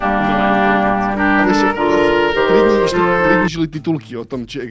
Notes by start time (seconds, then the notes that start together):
0.00 G3 A#3 D4 G4
1.15 D4 G4 A#4
1.47 A4
1.74 D3 F4 A#4
2.33 D#3 G4 C5
2.90 F3 F4 A4
3.19 D#4